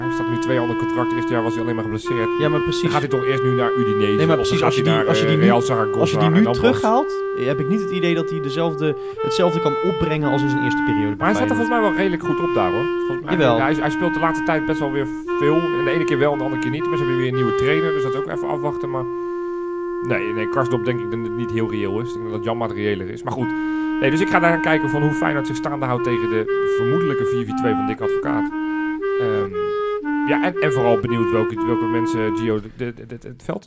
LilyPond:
\new Staff \with { instrumentName = "clarinet" } { \time 4/4 \tempo 4 = 59 e'2 f'4 g'4~ | g'1~ | g'4 a'4 d'4 dis'4 | f'4 dis'2 f'4 |
dis'8 f'8 g'4 f'2~ | f'2. dis'4~ | dis'4. f'8 g'4 c'8 g'16 d'16 | dis'8 g'8 gis'8 d'8 g'8 f'8 e'4 | }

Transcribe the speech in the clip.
Hij staat er nu twee andere contracten. Eerste jaar was hij alleen maar geblesseerd. Ja, maar Dan precies. gaat hij toch eerst nu naar Udinese. Nee, maar of precies, dan als je die- naar, als je die nu- Real Zaragoza. Als je die nu dan terughaalt, eh, heb ik niet het idee dat hij dezelfde, hetzelfde kan opbrengen als in zijn eerste periode. Maar hij staat er volgens mij wel redelijk goed op daar hoor. Volgens mij, Jawel. Hij, hij speelt de laatste tijd best wel weer veel. En de ene keer wel en de andere keer niet. Maar ze hebben weer een nieuwe trainer. Dus dat is ook even afwachten. Maar nee, nee Karsdorp denk ik dat het niet heel reëel is. Ik denk dat het Janmaat reëler is. Maar goed. Nee, dus ik ga daar aan kijken van hoe Feyenoord zich staande houdt tegen de vermoedelijke 4-4-2 van Dick Advocaat. Ehm, ja, en, en vooral benieuwd welke, welke mensen Gio de, de- de- de- het veld